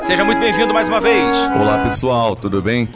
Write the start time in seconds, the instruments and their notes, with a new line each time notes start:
0.00 bassoon C#4, clarinet E4, oboe G#4, flute G#5
0.49 bassoon B3, clarinet D#4
0.98 bassoon A#3, clarinet C#4, oboe C#5, flute F#5
1.48 bassoon G#3, oboe B4